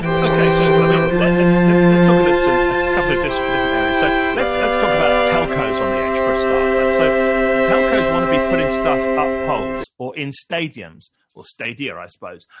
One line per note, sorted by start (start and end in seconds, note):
0.00 1.09 E3
0.00 1.09 G4
0.00 4.38 C5
0.00 1.11 G5
1.09 2.20 F3
1.09 3.27 F4
1.09 3.28 A5
2.21 3.25 F4
3.25 4.35 E4
3.25 9.82 G4
3.25 4.37 G5
4.37 5.44 B3
4.37 5.47 D5
4.37 5.47 F5
5.44 9.80 C4
5.44 9.84 C5
5.44 9.84 E5